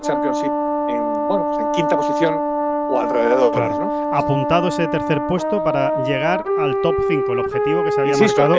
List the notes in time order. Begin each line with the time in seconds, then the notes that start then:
0.00 D4
5.38 D#4
6.45 G4
7.51 G#4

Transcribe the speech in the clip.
Championship en, bueno, pues en quinta posición o alrededor, Claro. ¿no? Apuntado ese tercer puesto para llegar al top 5, el objetivo que se había Insisto, marcado.